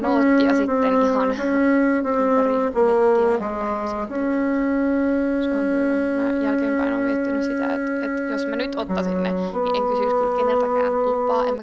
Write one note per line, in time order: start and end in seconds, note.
0.00 0.66 C#4
0.66 1.35 C4
1.37 2.03 C#4
2.03 2.71 C4
2.74 3.39 A#3
3.39 4.07 G#3
4.08 8.86 C#4
8.88 9.52 F#3
9.52 11.56 B3